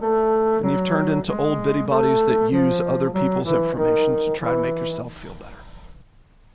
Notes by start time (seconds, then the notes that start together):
0.00 A3
0.61 F#3
1.28 G#3
1.89 A3
2.51 F3
3.12 F#3
3.43 E3
3.75 D#3
4.40 E3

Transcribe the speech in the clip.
And you've turned into old bitty bodies that use other people's information to try to make yourself feel better.